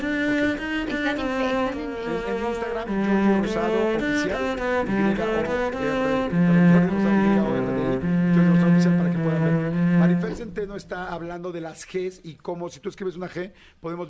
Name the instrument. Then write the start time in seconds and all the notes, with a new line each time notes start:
cello
0.00 D4
0.57 D#4
0.90 D4
1.17 C4
1.72 A#3
2.86 G3
3.45 A3
3.99 D4
4.32 C4
4.57 B3
4.87 G3
5.17 A3
5.45 B3
5.72 C4
6.31 F3
6.88 G3
7.43 C3
8.02 F3
9.14 E3
9.72 F3